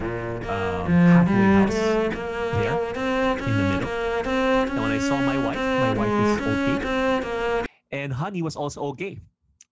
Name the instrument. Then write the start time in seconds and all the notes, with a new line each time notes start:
cello
0.00 A#2
0.43 A#3
0.86 F3
1.26 G3
1.68 A3
2.14 A#3
2.95 C4
3.39 C#4
3.82 A#3
4.24 C4
4.67 C#4
5.54 C4
5.96 G#3
6.38 C#4
6.83 C4
7.22 A#3